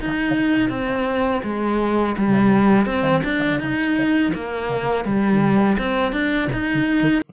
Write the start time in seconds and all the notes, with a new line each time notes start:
0.00 D#4
0.69 C4
1.43 G#3
2.17 G3
2.86 C4
3.23 D4
3.59 D#4
4.34 A#3
5.04 G3
5.78 C4
6.12 D4
6.52 D#4